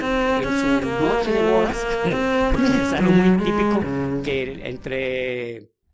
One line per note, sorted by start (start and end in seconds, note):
0.00 0.43 C4
0.43 0.82 C#4
0.82 1.25 A#3
1.25 1.68 A3
1.72 2.11 A#3
2.11 2.54 C4
2.54 2.97 C#4
2.98 3.39 F#3
3.39 3.81 G#3
3.82 4.25 C#3